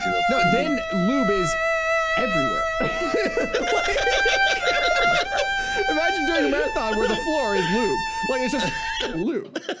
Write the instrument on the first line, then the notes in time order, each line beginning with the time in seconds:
violin
0.00 F5
0.64 E5
3.61 F5
3.96 G5
4.59 F5
5.24 G5
6.61 A5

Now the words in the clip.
what? No, then lube is everywhere. Like, imagine doing a marathon where the floor is lube. Like it's just lube.